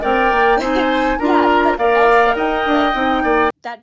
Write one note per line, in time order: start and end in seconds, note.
0.00 0.31 C4
0.00 0.58 A#4
0.00 0.59 D5
0.00 0.61 G5
0.31 0.59 A#3
0.59 1.18 C4
0.59 1.19 D#4
0.59 1.18 C5
0.59 1.18 G#5
1.18 1.77 D4
1.18 1.78 F4
1.18 1.77 A#4
1.18 1.76 A#5
1.77 2.35 A#3
1.77 2.92 A#4
1.77 2.35 D5
1.77 2.36 F5
2.35 2.64 D#4
2.35 3.22 D#5
2.35 3.50 G5
2.65 2.94 D4
2.92 3.23 C4
2.92 3.50 D#4
3.22 3.50 A#3
3.22 3.50 D5